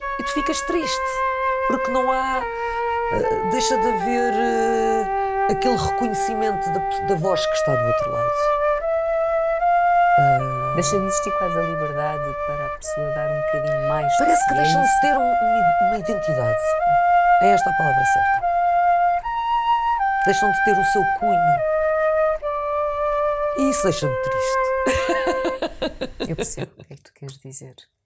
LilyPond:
\new Staff \with { instrumentName = "flute" } { \time 4/4 \tempo 4 = 75 cis''4 c''2 ais'4 | a'4 g'2.~ | g'4 dis''4 d''4 e''4 | f''4 d''2. |
dis''4. f''8 g''4 f''4 | dis''4 f''4 g''4 f''4 | ais''4 g''4. f''8 dis''4 | d''2 c''2 | }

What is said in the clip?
E tu ficas triste. Porque não há. Uh, deixa de haver uh, aquele reconhecimento da, da voz que está do outro lado. Uh, Deixa de existir quase a liberdade para a pessoa dar um bocadinho mais Parece de que deixam de ter um, uma identidade. Okay. É esta a palavra certa. Deixam de ter o seu cunho. E isso deixa-me triste. Eu percebo o que é que tu queres dizer.